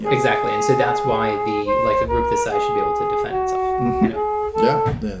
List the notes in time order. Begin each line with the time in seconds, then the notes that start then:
0.03 G#4
1.65 C5
2.06 A#4
2.47 G#4
3.27 F#4
4.11 G#4
4.51 A4